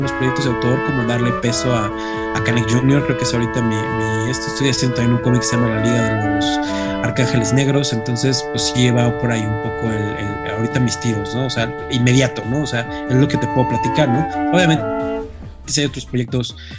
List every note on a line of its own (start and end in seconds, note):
0.00 0.22 C#4
0.00 0.94 E4
0.00 0.48 G#4
0.00 1.18 C#5
0.24 0.46 B3
0.46 0.94 A3
0.46 1.42 A4
0.95 1.19 G#3
0.95 1.42 F#4
1.18 1.44 F#3
1.18 1.42 D5
1.42 1.88 G#3
1.42 6.19 E4
1.42 1.90 B4
1.42 1.67 E5
1.67 1.88 D5
1.88 2.83 A3
1.88 2.85 A4
1.88 2.83 C#5
2.85 3.33 G#3
2.85 3.31 B4
2.85 3.32 B4
3.31 4.77 A3
3.31 4.74 A4
3.31 4.75 C#5
4.74 5.22 B4
4.74 5.25 B4
4.80 5.21 G#3
5.21 5.45 A3
5.21 6.64 A4
5.21 5.72 C#5
5.47 5.69 B3
5.69 6.17 C#4
5.69 6.17 E5
6.17 7.14 D4
6.17 6.68 D4
6.17 6.64 F#5
6.64 7.15 G3
6.64 7.12 B4
6.64 7.60 E5
7.14 7.62 A3
7.14 7.63 C#4
7.14 15.23 A4
7.60 12.85 D3
7.60 13.81 D4
7.60 13.31 F#5
12.85 13.80 D4
13.33 14.05 A5
13.80 14.28 C#4
13.80 14.28 E4
14.06 14.29 G5
14.28 14.76 D4
14.28 14.77 D4
14.28 14.76 F#5
14.76 15.25 A3
14.76 15.25 C#4
14.76 15.23 E5